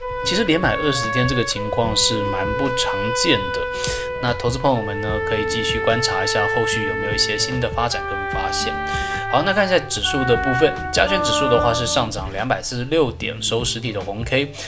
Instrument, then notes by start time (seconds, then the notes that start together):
oboe
0.00 B4
0.50 C#5
1.55 B4
4.73 A4
7.89 G4
10.02 F#4
11.04 D4